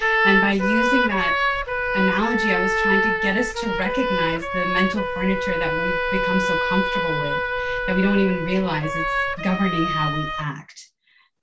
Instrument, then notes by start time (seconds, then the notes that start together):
oboe
0.00 A4
0.59 B4
1.09 C#5
1.66 B4
2.21 A4
3.55 A#4
3.84 B4
4.41 C#5
4.95 B4
8.81 C#5
9.37 D#5